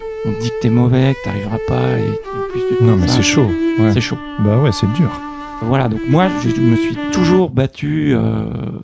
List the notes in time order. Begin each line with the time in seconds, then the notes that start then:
0.00 A4
0.99 B4
1.49 A4
2.24 G4
2.49 F#4
2.98 D4
3.46 E4
3.96 D4
5.95 E4
6.20 D4
6.45 E4
6.94 D4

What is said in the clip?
on te dit que t'es mauvais, que t'arriveras pas, et, et en plus tu te Non, mais c'est chaud. Ouais. C'est chaud. Bah ouais, c'est dur. Voilà, donc moi, je, me suis toujours battu euh,